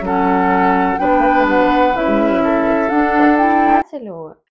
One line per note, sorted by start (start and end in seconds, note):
0.00 0.95 F#3
0.00 0.98 C#4
0.00 1.00 A4
0.00 0.98 F#5
0.98 1.95 B3
0.98 1.93 D4
0.98 2.42 B4
0.98 1.45 G5
1.48 1.96 F#5
1.94 2.90 C#4
1.94 2.89 E4
1.94 2.89 E5
2.43 3.82 A4
2.89 3.37 D4
2.89 3.82 D4
2.89 3.36 F#5
3.37 3.82 E4
3.37 3.82 G5